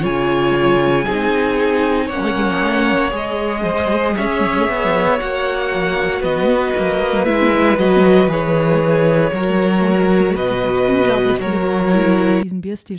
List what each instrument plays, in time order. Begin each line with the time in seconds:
0.00 cello C#3, viola F4, violin C#5 G#5
1.05 cello C4, viola D#4, violin G#4
2.06 cello A#3, violin C#5 F#5
2.12 viola C#4
3.10 cello G#3, viola G#4, violin D#5
3.62 violin C5
4.16 cello C#4, violin C#5 E5
4.68 cello B3
5.19 cello A#3, viola F#4, violin F#5
6.20 cello B3, violin B4 D#5
6.76 cello A#3
7.25 cello G#3, viola E4, violin E5
7.78 cello F#3, viola F#4, violin D#5
8.27 cello E3, viola G#4, violin C#5
9.32 cello F#3, viola F#4, violin A#4
10.35 cello B2, violin B4 D#5
11.39 cello F#3, violin A#4 C#5
11.92 viola E4